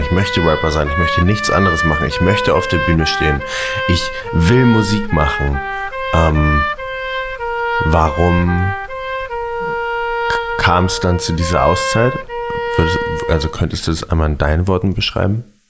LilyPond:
\new Staff \with { instrumentName = "oboe" } { \time 4/4 \tempo 4 = 142 b'2 cis''4 d''4~ | d''4 b'4 c''4 g'4 | c''2 ais'2 | gis'4 g'4 c''4 d''4 |
c''4. ais'4. c''4 | g'4 c''4 ais'2~ | ais'2. c''4~ | c''4 ais'2. | }